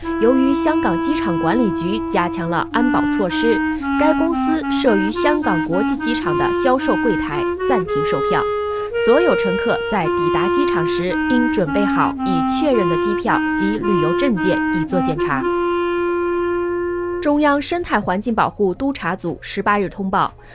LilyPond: \new Staff \with { instrumentName = "clarinet" } { \time 4/4 \tempo 4 = 111 e'1~ | e'4 d'4 dis'4 cis'4 | c'8 cis'8 dis'8 f'8 dis'8 cis'8 dis'8 f'8~ | f'8 dis'4 f'8 fis'8 gis'4.~ |
gis'8 ais'2 f'4.~ | f'8 dis'4 cis'4 c'4 f'8~ | f'8 dis'4 f'4 dis'4 c'8 | f'16 c'16 f'2.~ f'8 | }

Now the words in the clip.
由于香港机场管理局加强了安保措施，该公司设于香港国际机场的销售柜台暂停售票，所有乘客在抵达机场时应准备好已确认的机票及旅游证件以作检查。中央生态环境保护督察组十八日通报，